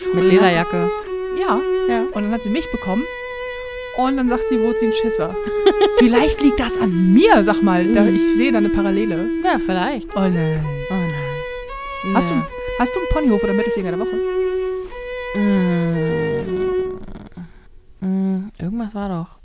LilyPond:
\new Staff \with { instrumentName = "viola" } { \time 4/4 \tempo 4 = 113 fis'4 gis'4 fis'2 | b'1 | a'2 gis'4. a'8 | gis'8 fis'8 e'2.~ |
e'2. gis'8 ais'8 | b'2 cis''4. b'8~ | b'4 ais'4 fis'2 | b'2 ais'4 fis'4 | }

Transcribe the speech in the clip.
Mit und Lederjacke. Sie, ja. Ja. Und dann hat sie mich bekommen. Und dann sagt sie, wurde sie ein Schisser. Vielleicht liegt das an mir, sag mal. Da, ich sehe da eine Parallele. Ja, vielleicht. Oh nein. Oh nein. Hast, Ja. du, hast du einen Ponyhof oder Mittelfinger der Woche? Mm. Mm, irgendwas war doch.